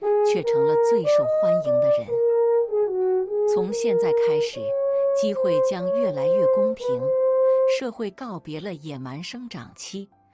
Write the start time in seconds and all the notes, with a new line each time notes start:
0.02 G#4
0.43 A#4
1.04 D5
1.22 D#5
1.64 D5
2.08 A#4
2.68 G#4
2.87 F#4
3.27 G#4
3.69 A#4
4.53 C#5
5.33 C5
5.76 C#5
6.13 C5
6.79 B4
6.98 C5